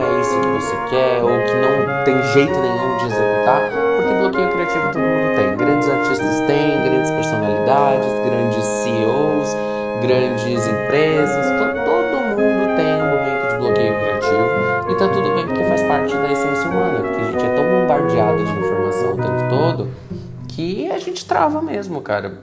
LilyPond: <<
  \new Staff \with { instrumentName = "trumpet" } { \time 4/4 \tempo 4 = 97 cis''2 dis''4 f''4 | ais''4 gis''4 fis''4 f''4 | dis''4 f''4 g''2 | gis''1~ |
gis''4 dis''4 f''4 fis''4 | gis''8 g''8 f''4 dis''4 f''4 | cis''4 dis''4 f''4 fis''8 e''8 | dis''4 cis''2 b'4 | }
  \new Staff \with { instrumentName = "horn" } { \time 4/4 gis'4 ais'4 c''4 cis''4~ | cis''4 c''4 ais'4 gis'8 ais'8 | c''4 ais'2. | c''1~ |
c''2 cis''2 | dis''4. cis''8 c''2 | ais'4 gis'2 fis'4~ | fis'4 gis'4 fis'2 | }
  \new Staff \with { instrumentName = "trombone" } { \time 4/4 f'4. g'8 gis'2 | fis'8 f'8 dis'4 cis'8 dis'8 f'4 | gis'4 f'4 dis'2~ | dis'1~ |
dis'4 gis'2 ais'4 | gis'2. f'4~ | f'4 dis'4 cis'2 | b4. ais16 gis16 ais4 dis'4 | }
  \new Staff \with { instrumentName = "tuba" } { \time 4/4 cis'8 c'8 ais4 gis4 cis4 | fis4 gis4 ais8 c'8 cis'4 | c'4 d'4 dis'4 dis4 | gis1~ |
gis2 cis'8 c'8 ais4 | c'4 cis'4 gis4 a4 | ais4 c'4 cis'4 ais4 | b4 e4 fis4 b,4 | }
>>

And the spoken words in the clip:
é isso que você quer ou que não tem jeito nenhum de executar, porque bloqueio criativo todo mundo tem. Grandes artistas têm, grandes personalidades, grandes CEOs grandes empresas, to, todo mundo tem um momento de bloqueio criativo e tá tudo bem porque faz parte da essência humana, porque a gente é tão bombardeado de informação o tempo todo que a gente trava mesmo, cara.